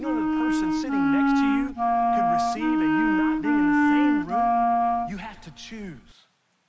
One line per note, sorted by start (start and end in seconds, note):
0.00 0.84 D#4
0.84 1.69 C#4
1.74 2.56 A#3
2.56 3.40 D#4
3.40 4.24 D4
4.26 5.10 A#3